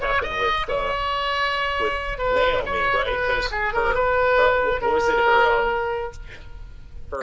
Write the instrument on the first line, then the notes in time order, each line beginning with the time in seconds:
oboe
0.00 C#5
0.22 D#5
0.68 C#5
2.18 B4
2.65 C#5
3.05 B4
3.51 G#4
3.73 A#4
3.94 B4
4.81 A#4